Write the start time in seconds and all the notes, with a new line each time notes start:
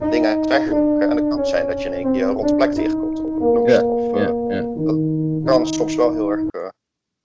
0.00 D#4
0.71 D4
1.35 C#4
2.03 C4
2.41 D4
2.76 D#4
3.40 A#3
4.76 D#3
5.45 D#4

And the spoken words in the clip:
dingen aan het weghakken en het kan zijn dat je in één keer een rotte plek tegenkomt of een knoest. Ja, of, eh, ja. kan soms wel heel erg eh,